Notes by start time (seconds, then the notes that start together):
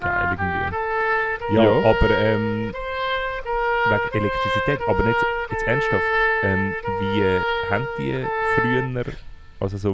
0.00 F4
0.37 G4
0.71 A4
1.39 A#4
2.73 C5
3.44 A#4
4.11 C5
4.79 A#4
5.49 A4
6.83 A#4
8.22 A4